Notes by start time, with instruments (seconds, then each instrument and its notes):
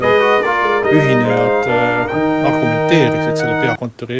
0.00 tuba G#3, trombone G#4, horn B4, trumpet D#5
0.20 trombone F#4
0.42 tuba A#3, trombone F4, horn A#4, trumpet D5
0.62 tuba G#3
0.82 tuba G3, trombone D#4, trumpet D#5
1.23 tuba G#3, horn C5, trumpet F5
1.65 tuba A#3, trombone D4, horn A#4
2.07 tuba D#3, trombone D#4, trumpet G5
3.38 trumpet F#5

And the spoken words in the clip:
äh, ühinejad äh, argumenteerisid selle peakontori